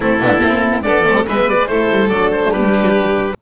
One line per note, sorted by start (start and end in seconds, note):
0.00 0.19 A3
0.00 0.22 C4
0.00 0.83 E4
0.00 0.82 A4
0.19 0.40 B3
0.19 0.42 D4
0.42 0.85 C4
0.42 0.83 E4
0.82 1.05 B3
0.82 1.04 D4
0.82 1.26 A4
0.82 1.24 D5
1.05 1.26 A3
1.05 1.27 C4
1.26 1.69 G#3
1.26 1.67 B3
1.26 1.68 B4
1.26 1.49 E5
1.49 1.67 D5
1.67 1.90 A3
1.67 2.09 E4
1.67 2.50 A4
1.67 2.09 C5
1.91 2.09 G3
2.09 2.50 F#3
2.09 3.35 D4
2.09 2.30 D5
2.31 2.52 C5
2.50 3.34 G3
2.50 3.34 G4
2.50 3.35 B4